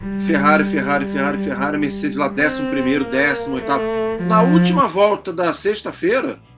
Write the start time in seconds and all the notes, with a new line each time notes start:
0.02 G3
2.37 C4
2.97 A#3
3.60 A3
4.19 F3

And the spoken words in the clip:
Ferrari, Ferrari, Ferrari, Ferrari, Mercedes lá décimo primeiro, décimo oitavo. Na última volta da sexta-feira,